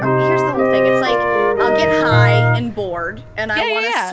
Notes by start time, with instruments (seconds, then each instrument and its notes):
0.00 tuba C3, trombone D#4, horn G4, trumpet C5
0.53 tuba C4, trombone G4, horn C5, trumpet D#5
1.04 tuba A#3, trombone F4, horn A#4, trumpet D5
1.32 tuba G#3
1.54 tuba G3, trombone D#4, trumpet D#5
1.82 tuba D#3
2.10 tuba A#2, trumpet F5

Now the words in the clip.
Uh, here's the whole thing. It's like I'll get high and bored and I want to yeah.